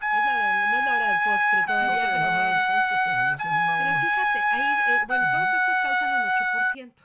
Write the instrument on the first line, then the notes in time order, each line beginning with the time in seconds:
trumpet
0.00 G#5
1.67 F#5
3.38 G#5
5.08 F#5